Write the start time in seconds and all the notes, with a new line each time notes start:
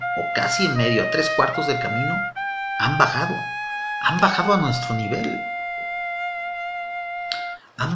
0.00 F5
0.75 D#5
1.53 F5
2.35 G5
3.12 G#5
4.27 F#5
4.65 F5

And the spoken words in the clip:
o casi en medio, a tres cuartos del camino, han bajado. Han bajado a nuestro nivel. Han